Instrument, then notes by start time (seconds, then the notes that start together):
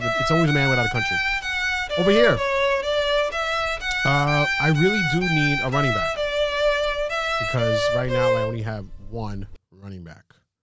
violin
0.00 E5
0.47 F#5
0.94 G5
1.41 F#5
1.89 D5
2.37 C#5
2.82 D5
3.31 E5
3.80 F#5
4.26 G5
4.74 F#5
5.20 G5
5.72 E5
6.16 D5
7.09 E5
7.57 D5
8.08 C5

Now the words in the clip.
to- It's always a man without a country. Over here, uh, I really do need a running back because right now I only have one running back,